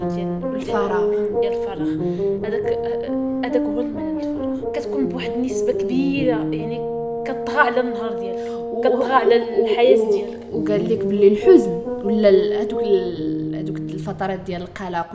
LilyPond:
\new Staff \with { instrumentName = "tuba" } { \time 4/4 \tempo 4 = 137 f4 c'8 ais8 gis4 ais4 | dis8 f8 g8 gis8 ais4 c'4 | d'4 dis'8 d'8 c'8 ais8 gis8 f8 | ais8 gis8 g8 f8 dis4 ais4~ |
ais1~ | ais1 | dis8 f8 g8 gis8 ais4 b8 ais8 | gis4 ais4 dis2 | }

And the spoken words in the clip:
وديال الفراغ. ديال الفراغ. هذاك هذاك هو الملل الفراغ. كتكون بواحد النسبة كبيرة يعني كطغى على النهار ديالك. كطغى على الحياة ديالك. وقال لك باللي الحزن ولا هذوك هذوك الفترات ديال القلق